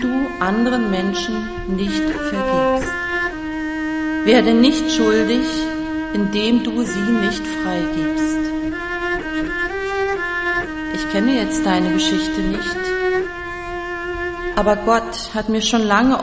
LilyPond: \new Staff \with { instrumentName = "cello" } { \time 4/4 \tempo 4 = 127 f'1 | dis'8 d'8 c'4 f'4 dis'4~ | dis'1~ | dis'2~ dis'8 f'4 dis'8~ |
dis'2~ dis'8 f'4 dis'8 | f'8 g'4 f'4 dis'4.~ | dis'2~ dis'8 f'8 fis'4 | f'1 | }